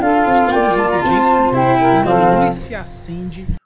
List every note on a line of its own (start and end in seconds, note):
0.00 0.25 D4
0.00 1.53 F4
0.00 0.51 A4
0.00 0.50 F5
0.25 0.51 C4
0.50 1.02 A#3
0.50 1.04 D5
0.50 0.76 G5
0.77 0.89 A5
0.90 1.02 A#5
1.02 1.51 C4
1.02 1.78 C5
1.02 1.53 A5
1.51 2.02 C3
1.51 2.04 E4
1.51 2.06 G5
1.78 2.04 A#4
2.03 2.54 F3
2.03 2.55 C4
2.03 2.58 A4
2.03 2.57 F5